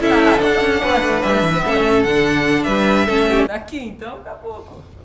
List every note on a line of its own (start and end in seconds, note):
0.00 0.40 C#4
0.00 0.37 E4
0.00 0.81 A4
0.00 0.40 E5
0.37 1.60 D4
0.37 0.60 D4
0.37 1.22 F#5
0.60 0.81 C#4
0.81 1.02 B3
0.81 1.63 B4
1.02 1.22 A3
1.22 1.41 G3
1.22 2.03 E5
1.41 1.62 E3
1.64 2.04 A3
1.64 2.06 C#4
1.64 2.65 A4
2.03 2.66 D3
2.03 3.07 D4
2.03 2.63 F#5
2.63 3.07 G3
2.63 3.05 B4
2.63 3.45 E5
3.05 3.47 A3
3.05 3.47 C#4
3.05 3.26 A4
3.29 3.47 G4